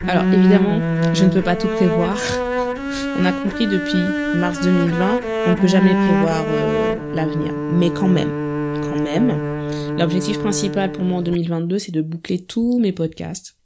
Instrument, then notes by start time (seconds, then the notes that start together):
cello
0.02 F#3
0.67 E3
1.41 A3
2.11 B3
2.76 C#4
3.51 D4
4.53 C#4
4.90 B3
5.22 A3
5.58 G3
6.28 A3
6.96 D3